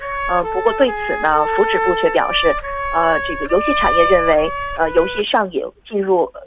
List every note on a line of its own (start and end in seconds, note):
0.00 0.43 C#5
0.43 0.86 A4
0.86 1.30 G#4
1.32 2.18 A4
2.18 2.61 D5
2.62 3.49 C#5
3.49 4.36 D5
4.36 4.79 C#5
4.79 5.22 B4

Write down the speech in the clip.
呃，不过对此呢，福祉部却表示。呃，这个游戏产业认为，呃，游戏上瘾进入